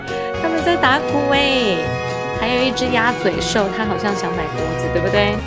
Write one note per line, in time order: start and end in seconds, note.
0.00 0.96 A#3
0.00 0.93 C#5
0.00 0.90 F#5
0.06 5.40 F#4
0.93 1.84 B3
0.93 3.61 B4
0.93 2.72 D#5
1.84 2.25 B2
2.25 2.70 C#3
2.72 3.18 D#3
2.72 3.62 F#5
3.18 3.62 E3
3.63 4.50 F#3
3.63 4.51 A#4
3.63 4.54 C#5
4.50 5.40 B2
4.50 5.40 B4
4.50 5.40 D#5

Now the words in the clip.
他们在打鼓哎。还有一只鸭嘴兽，它好像想买锅子，对不对？